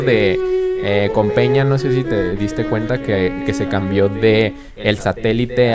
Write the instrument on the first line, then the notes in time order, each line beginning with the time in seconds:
viola
0.00 F#4
0.87 G#4
1.02 A4
1.15 G#4
1.76 F#4
2.04 E4
2.37 D#4
2.91 C#4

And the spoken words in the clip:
de eh, con Peña, no sé si te diste cuenta que, que se cambió de el satélite